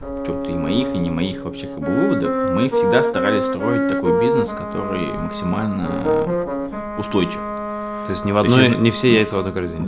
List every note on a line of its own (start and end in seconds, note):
0.01 1.80 C#3
1.80 2.22 C#4
2.22 2.67 C4
2.70 3.12 A#3
3.12 3.57 C4
3.58 4.02 C#4
4.03 4.46 A#3
4.46 5.80 G#3
5.82 6.03 C#3
6.03 6.25 D#3
6.25 6.45 F3
6.45 6.67 C#3
6.71 9.85 G#3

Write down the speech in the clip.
чем-то и моих, и не моих вообще как бы выводах, мы всегда старались строить такой бизнес, который максимально устойчив. То есть не в есть одной, из- не все яйца в одной корзине.